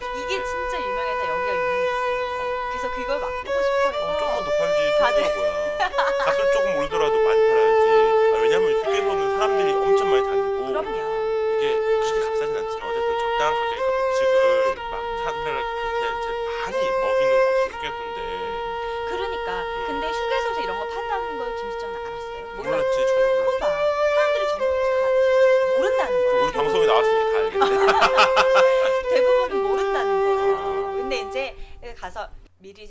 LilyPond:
\new Staff \with { instrumentName = "violin" } { \time 4/4 \tempo 4 = 61 b'2.~ b'8 cis''8 | d''2 cis''4 a'4~ | a'4 g'2 a'4~ | a'4 ais'4 c''4 ais'4~ |
ais'4 c''4 ais'2~ | ais'2. c''4 | d''4 c''4. b'8 a'4 | g'8 c''4 b'8 g'2 | }